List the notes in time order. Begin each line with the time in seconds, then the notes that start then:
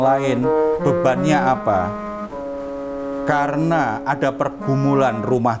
0.00 C#3
0.41 D#3
0.78 F3
1.14 F#3
1.50 G#3
2.29 C#3
4.58 G#3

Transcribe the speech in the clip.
lain bebannya apa? Karena ada pergumulan rumah